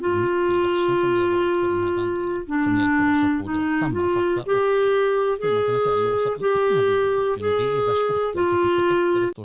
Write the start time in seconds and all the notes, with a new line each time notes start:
0.00 F4
2.46 D4
3.43 D#4
3.91 F4
4.45 G4
5.38 G#4
6.39 G4
7.39 G#4
8.33 F4